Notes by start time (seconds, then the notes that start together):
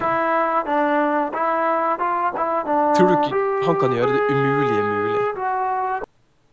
0.00 E4
0.65 D4
1.33 E4
1.99 F4
2.36 E4
2.65 D4
3.31 G4
4.01 G#4
5.35 F#4